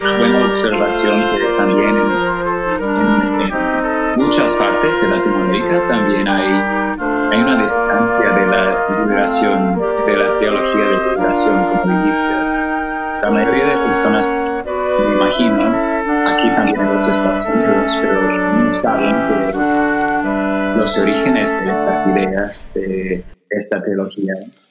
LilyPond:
<<
  \new Staff \with { instrumentName = "flute" } { \time 4/4 \tempo 4 = 86 d''4 f''4 d''4 c''4 | ais'4 dis''4 d''4 c''4~ | c''4 ais'4 c''4 d''4~ | d''8 dis''8 f''4 d''4 dis''4 |
f''4 g''2 fis''4~ | fis''4 d''4 e''4 fis''4 | e''2 d''4 e''4 | fis''4 e''2 fis''4 | }
  \new Staff \with { instrumentName = "oboe" } { \time 4/4 ais'4 c''4. ais'4 a'8 | ais'8. a'16 g'8 a'8 ais'2 | a'4 g'4 f'2~ | f'2~ f'16 ais'8. c''4 |
ais'2. cis''4~ | cis''4 b'4. a'4. | b'4 a'2 g'4 | fis'4 b'4 a'2 | }
  \new Staff \with { instrumentName = "clarinet" } { \time 4/4 g'4 f'2~ f'8. dis'16 | d'4 dis'4 f'2~ | f'4 d'8 dis'8 d'8 c'8 ais4~ | ais4 c'4 g'2 |
f'4 dis'2 cis'4~ | cis'4 fis'4 e'4 d'8 cis'8 | d'4 cis'4 d'4 cis'4 | d'2 cis'4 a4 | }
  \new Staff \with { instrumentName = "bassoon" } { \time 4/4 g4 a4 ais4 f4 | g4 c'4 d'8 dis'8 f'4 | f4 g4 a4 ais4~ | ais4 a4 ais4 c'4 |
d'4 dis'2 ais4~ | ais4 b4 cis'4 d'4 | g4 a4 fis4 e4 | d4 g4 a4 d4 | }
>>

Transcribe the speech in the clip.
buena observación que también en, en, en, muchas partes de Latinoamérica también hay hay una distancia de la liberación, de la teología de liberación, como dijiste. La mayoría de personas, me imagino, aquí también en los Estados Unidos, pero no saben que los orígenes de estas ideas, de esta teología,